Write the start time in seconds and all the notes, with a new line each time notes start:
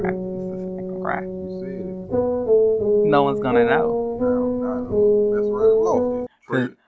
0.00 F#3
2.11 B3
2.46 A3
2.79 G#3
3.50 A#3
4.19 B3
4.90 G#3
5.58 A3
5.93 B3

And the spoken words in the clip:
cry. This is not gonna cry. You said it. No one's gonna know Now, now I don't mess around and lost it.